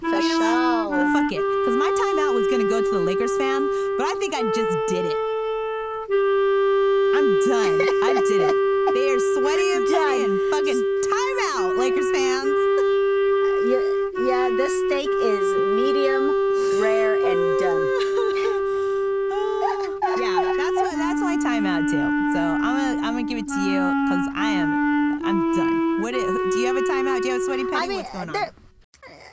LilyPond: \new Staff \with { instrumentName = "clarinet" } { \time 4/4 \tempo 4 = 69 e'4 d'8 g'2~ g'8~ | g'4 a'2 g'4~ | g'1~ | g'4~ g'16 fis'4 g'4.~ g'16~ |
g'16 fis'4 g'2~ g'8.~ | g'2. fis'4 | d'2. cis'4 | d'4 e'4 fis'2 | }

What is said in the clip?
for Oh, you know sure. Uh, fuck it, because my timeout was gonna go to the Lakers fans, but I think I just did it. I'm done. I did it. They are sweaty and petty Done. and fucking timeout, Lakers fans. Uh, yeah, yeah. This steak is medium, rare, and done. Yeah, that's what that's my timeout too. So I'm gonna I'm gonna give it to you because I am I'm done. What it, do you have a timeout? Do you have a sweaty petty? I mean, What's going on?